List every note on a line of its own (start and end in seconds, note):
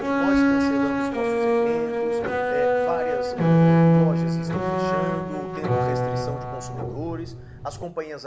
0.00 1.12 C#4
1.12 2.25 A#3
2.26 3.39 B3
3.39 4.52 E3
4.53 5.66 F#3
5.67 6.80 B2